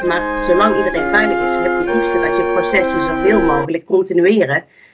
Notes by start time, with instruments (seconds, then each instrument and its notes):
0.00 bassoon G#3, viola D#4, flute C5, trumpet G#5
0.91 bassoon C#4, viola F4, flute G#4, trumpet F5
1.39 bassoon C4
1.85 bassoon A#3, flute C#5, trumpet G5
2.71 bassoon C4, viola E4, flute C5
3.22 flute A#4